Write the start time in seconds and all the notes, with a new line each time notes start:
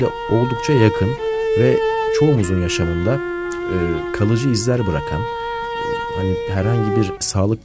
0.00 A#4
1.17 A4
2.41 F4
4.77 A#4
6.59 G4